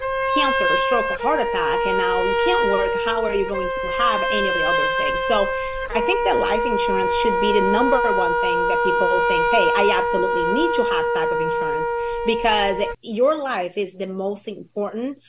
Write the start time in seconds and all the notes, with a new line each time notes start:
0.00 C5
1.19 A#4
3.52 C5
5.91 A#4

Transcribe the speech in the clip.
cancer, stroke, or heart attack, and now you can't work, how are you going to have any of the other things? So I think that life insurance should be the number one thing that people think, hey, I absolutely need to have type of insurance because your life is the most important